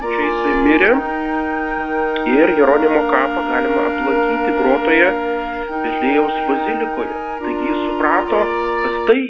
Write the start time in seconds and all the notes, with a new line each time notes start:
0.00 A#3 F4 D5 A#5
0.22 G#5
0.86 D#4 A#4 G5
1.77 D#3
2.60 A#3 D4 F5
5.66 D#4 G5
6.96 G#5
7.39 D4 F4 A#5
8.26 A#3 D5